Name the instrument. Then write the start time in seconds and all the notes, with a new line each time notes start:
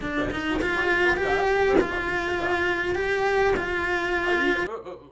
cello
0.01 D4
0.30 D#4
0.61 F4
1.17 G4
1.80 F4
2.95 G4
3.56 F4